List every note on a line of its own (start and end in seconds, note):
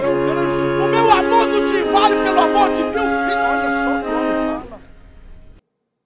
0.00 1.10 C#3
0.00 1.81 F4
0.00 4.59 G#4
0.00 1.79 C#5
1.12 1.81 C#4
1.81 2.93 C4
1.81 2.91 D#4
1.81 2.93 D#5
2.93 4.03 C#4
2.93 4.00 C#4
2.93 4.03 F5
4.00 4.55 C4
4.00 4.58 D#4
4.00 4.58 D#5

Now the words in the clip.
Eucana disse: O meu amor não te vale pelo amor de mil filhos. Olha só o que o homem fala.